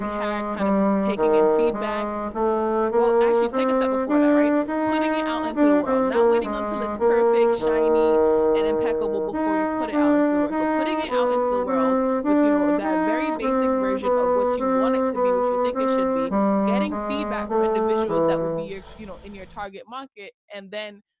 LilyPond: \new Staff \with { instrumentName = "bassoon" } { \time 4/4 \tempo 4 = 103 gis4 g4 dis4 gis4 | a4 ais4 c'4 d'4 | dis'4. d'8 c'8 ais8 gis4 | ais4 dis2. |
dis'4 d'4 dis'4 b4 | c'4 d'4 dis'4 c'4 | b4 c'4 b4 c'4 | g4 gis4 a4 e4 | }